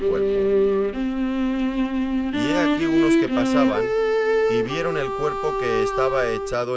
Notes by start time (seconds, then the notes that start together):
0.00 G3
0.93 C4
2.32 D4
2.79 E4
3.28 C4
3.72 A4
4.68 G4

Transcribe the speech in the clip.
cuerpo. Y he aquí unos que pasaban, y vieron el cuerpo que estaba echado